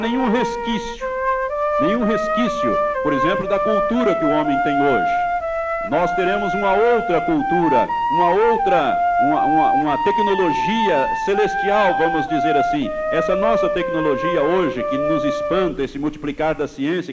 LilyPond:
\new Staff \with { instrumentName = "flute" } { \time 4/4 \tempo 4 = 122 ais'2 c''4 d''4 | dis''4 d''4 c''4 d''4 | e''4 f''2 e''4 | f''2. g''8 a''8 |
ais''4 a''8 g''8 f''4 g''4 | ais''4 a''2 g''4~ | g''4 f''4 dis''4 d''4 | c''2 d''2 | }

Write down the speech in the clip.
nenhum resquício nenhum resquício, por exemplo, da cultura que o homem tem hoje. Nós teremos uma outra cultura, uma outra, uma, uma, uma, tecnologia celestial, vamos dizer assim. Essa nossa tecnologia hoje, que nos espanta, esse multiplicar da ciência,